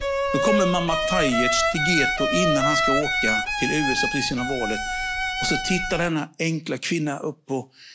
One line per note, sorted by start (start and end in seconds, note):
0.00 0.87 C#5
0.87 1.30 D#5
1.31 1.74 E5
1.74 2.17 F#5
2.17 2.59 D#5
2.59 3.02 E5
3.02 3.46 F#5
3.46 4.33 G#5
4.36 6.08 F#5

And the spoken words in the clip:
Då kommer mamma Tajic till Geto innan han ska åka till USA precis innan valet. Och så tittar denna enkla kvinna upp på